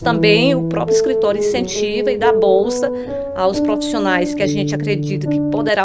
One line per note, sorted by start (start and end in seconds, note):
0.01 0.85 E3
0.85 1.29 A3
1.31 1.53 G#3
1.54 1.74 F#3
1.74 2.17 G#3
2.20 2.62 A3
2.62 3.06 B3
3.07 3.50 C#4
3.53 4.38 D4
4.38 5.25 D3
5.25 5.69 D4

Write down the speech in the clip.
também o próprio escritório incentiva e dá bolsa aos profissionais que a gente acredita que poderá